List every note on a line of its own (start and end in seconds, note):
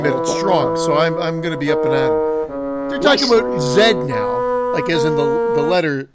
0.00 1.63 E3
1.65 2.47 D#3
2.47 3.29 C#3
3.32 4.08 B2
4.08 4.91 B3
4.92 5.74 A#3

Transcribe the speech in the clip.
made it strong. So I'm I'm going to be up and at at 'em. They're talking Nice. about Z now, like as in the the letter